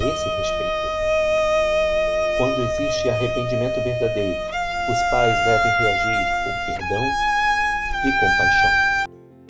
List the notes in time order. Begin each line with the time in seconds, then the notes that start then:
0.00 D#5
4.52 F5
6.80 G#5
7.93 G5